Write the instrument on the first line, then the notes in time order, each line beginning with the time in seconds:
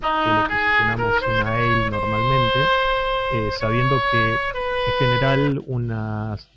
oboe
0.02 D#4
0.48 G#4
0.98 A#4
1.21 C5
1.44 C#5
1.91 C5
3.59 C#5
4.54 B4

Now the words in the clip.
que lo que oxigenamos una ale normalmente, sabiendo que en general una